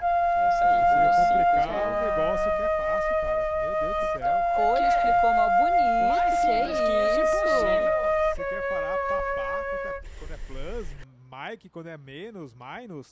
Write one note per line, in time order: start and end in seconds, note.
0.00 1.67 F5
1.69 4.19 D#5
4.20 6.67 F5
6.67 8.34 D#5
8.37 10.03 C#5